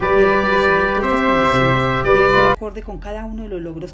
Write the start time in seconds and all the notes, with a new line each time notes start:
0.00 G3 G4 B4 D5
1.01 C4 C5 E5
1.52 C3
2.04 G3 B4 D5
2.31 F4